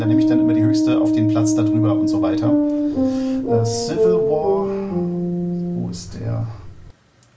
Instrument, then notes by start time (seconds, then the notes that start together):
tuba
0.00 D#4
2.43 D4
2.95 C4
3.46 A#3
3.94 A3
4.43 G3
4.90 F3